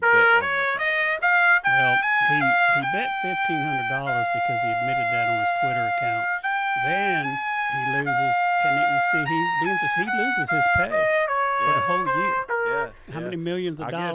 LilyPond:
\new Staff \with { instrumentName = "trumpet" } { \time 4/4 \tempo 4 = 149 ais'4 cis''4 dis''4 f''4 | g''4 gis''4 f''4 g''4~ | g''2 f''2~ | f''1 |
g''2 gis''2 | f''2. ais''4 | gis''4 fis''4 f''4 dis''4 | cis''2 c''4 ais'4 | }